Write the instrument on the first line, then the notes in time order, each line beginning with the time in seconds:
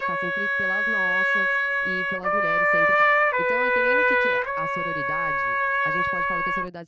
trumpet
0.00 C#5
2.23 D5
3.32 B4
4.44 C#5